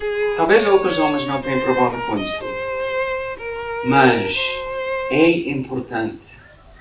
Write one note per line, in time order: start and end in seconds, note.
0.00 0.48 G#4
0.49 1.42 C#5
1.42 1.90 C5
1.91 2.15 A#4
2.16 2.40 D#5
2.40 3.36 C5
3.38 4.34 A#4
4.34 5.30 C5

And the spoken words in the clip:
Talvez outros homens não tenham problema com isso. Mas é importante.